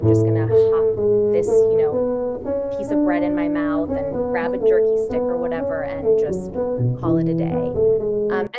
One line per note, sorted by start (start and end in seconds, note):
0.01 0.48 A2
0.48 0.96 A3
0.96 1.44 G#3
1.47 1.91 A3
1.91 2.40 B3
2.45 2.87 C#4
2.87 3.84 D4
3.88 4.12 C#4
4.13 4.60 B3
4.60 5.09 A3
5.09 5.57 B3
5.57 6.02 C#4
6.02 6.27 A3
6.28 6.52 F#3
6.54 6.78 B3
6.78 7.02 B2
7.04 7.50 E3
7.50 7.74 B3
7.74 7.98 A3
7.98 8.47 G#3